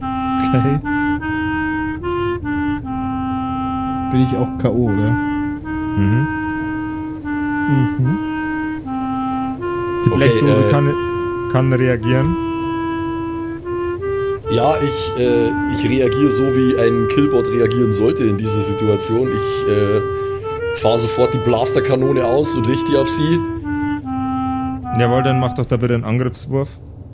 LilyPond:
\new Staff \with { instrumentName = "clarinet" } { \time 4/4 \tempo 4 = 75 c'4 d'8 dis'4 f'8 d'8 c'8~ | c'2 d'4 dis'4~ | dis'4 d'4 dis'4 c'4 | f'2. e'4~ |
e'4 f'8 g'8 a'4 d'4 | g'2. a'4 | g'4. a'16 ais'16 a'4 g'8 f'8 | e'4. d'8 c'4 b4 | }